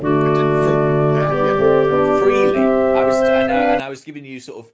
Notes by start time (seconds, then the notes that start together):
0.00 D3 A3 F#4 D5
1.26 G3 B3 G4
1.56 A3 C4
1.90 B3 D4
2.21 G3 B3
2.53 C4 E5
3.17 C5
3.47 D4 B4 F5